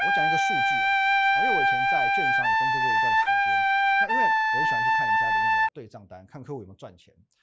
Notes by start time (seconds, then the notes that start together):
0.00 G5
2.43 A5
3.25 G5
4.08 A5